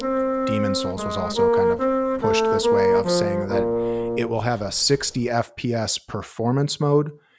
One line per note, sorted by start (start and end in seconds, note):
0.00 0.94 C4
0.96 1.35 G#3
1.35 1.77 A#3
1.77 2.19 C4
2.21 2.61 A3
2.61 3.03 A#3
3.03 3.45 F3
3.47 4.31 A#2